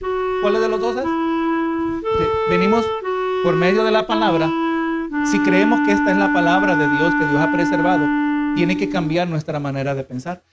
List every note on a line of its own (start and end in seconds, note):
0.01 1.00 F#4
1.00 2.02 E4
2.02 3.02 A4
3.02 4.04 F#4
4.08 5.08 E4
5.08 9.15 D4